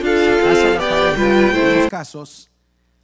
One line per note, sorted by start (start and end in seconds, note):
0.00 0.39 D4
0.00 0.75 F4
0.00 0.79 A4
0.00 0.79 F5
0.41 0.76 C4
0.76 1.13 B3
0.76 1.16 G4
0.76 1.16 D5
0.76 1.89 G5
1.15 1.51 G3
1.15 1.53 F4
1.15 1.53 B4
1.51 1.89 A3
1.51 1.89 E4
1.51 1.89 C5